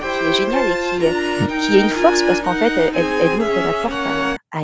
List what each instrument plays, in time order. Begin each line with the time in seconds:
0.00 cello E4, viola G4, violin C5 G5
0.51 cello F4, viola F4, violin A5
0.99 cello D4, violin A#4 A#5
1.47 viola D#4, cello D#4, violin G5
1.95 cello D4, viola F4, violin G#5
2.40 viola D#4, cello D#4, violin F#5
2.92 cello C4, violin G#4 G#5
3.40 cello C#4, viola C#4, violin E5
3.88 cello A#3, violin C#5 F#5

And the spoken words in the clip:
qui est géniale et qui qui est une force parce qu'en fait, elle, ouvre la porte à,